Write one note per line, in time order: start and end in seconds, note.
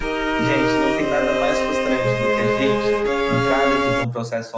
0.00 0.99 D#4
0.00 2.01 G4
0.00 1.00 A#4
0.00 3.05 D#5
0.99 2.00 C4
0.99 3.04 C5
2.01 3.05 G#3
2.01 4.04 G#4
3.05 4.04 C#4
3.05 4.04 C#5
3.05 4.04 F5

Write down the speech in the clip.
Gente, não tem nada mais frustrante do que a gente entrar dentro de um processo